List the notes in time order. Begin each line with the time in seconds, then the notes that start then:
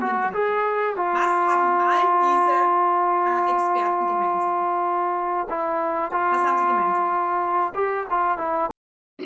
0.00 F#4
0.33 G#4
0.96 F4
5.49 E4
6.11 F4
7.74 G4
8.10 F4
8.37 E4